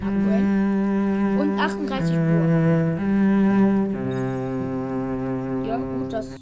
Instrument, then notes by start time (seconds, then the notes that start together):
cello
0.00 G3
1.99 E3
2.98 G3
3.93 C3